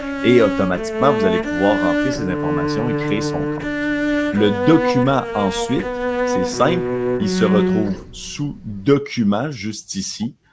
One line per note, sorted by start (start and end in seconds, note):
0.00 0.72 C#4
0.76 1.44 A3
1.44 2.15 D4
2.15 3.60 D3
3.62 4.34 D4
4.35 5.07 B3
5.07 5.79 A#3
5.82 6.52 B3
6.52 7.20 B2
7.20 7.92 F#3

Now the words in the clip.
et automatiquement, vous allez pouvoir rentrer ces informations et créer son compte. Le document ensuite, c'est simple, il se retrouve sous document juste ici.